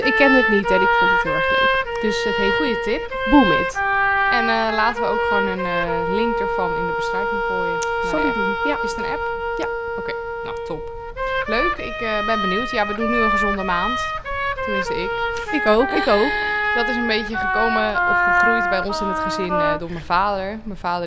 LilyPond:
\new Staff \with { instrumentName = "oboe" } { \time 4/4 \tempo 4 = 97 a'4 ais'4 c''4 ais'4~ | ais'4 c''4 g'4. gis'8 | ais'4 c''8 ais'2~ ais'8~ | ais'1~ |
ais'2 c''8 d''8 dis''4~ | dis''4 d''4 dis''4 cis''8 c''8 | ais'4 gis'8 g'8 gis'2 | fis'4 f'4. dis'4 d'8 | }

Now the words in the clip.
ik ken het niet en ik vond het heel erg leuk. Dus het heet Goeie tip. Boom It. En eh, laten we ook gewoon een eh, link ervan in de beschrijving gooien. naar Zal ik doen. Ja. Is het een app? Ja. Oké, nou top. Leuk, ik eh, ben benieuwd. Ja, we doen nu een gezonde maand. Tenminste, ik. Ik ook, ik ook. Dat is een beetje gekomen of gegroeid bij ons in het gezin door mijn vader. Mijn vader